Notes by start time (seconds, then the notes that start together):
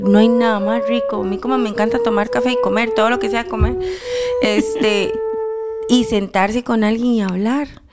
0.00 B4
0.57 C#5
1.14 F#4
1.43 G#4
1.73 A#4
2.26 B4
2.83 A4
3.12 G4
3.43 F#4
4.01 B4
4.58 A4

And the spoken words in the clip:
No hay nada más rico. A mí como me encanta tomar café y comer, todo lo que sea comer. Este, y sentarse con alguien y hablar.